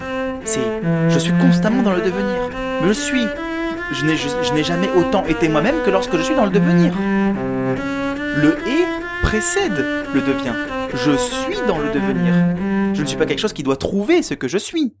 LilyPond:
\new Staff \with { instrumentName = "cello" } { \time 4/4 \tempo 4 = 143 c'4 a4 e4 f4 | g8 a8 b4 c'4 d'4 | e'4 f'4 b4 c'4~ | c'8 ais8 a8 b4 c'4 f8~ |
f8 g4 c4 cis'4 d'8~ | d'8 e'4 f'4. d'4 | cis'4 d'8 c'8 b4 c'8 b8 | a8 g8 f4 g4 c4 | }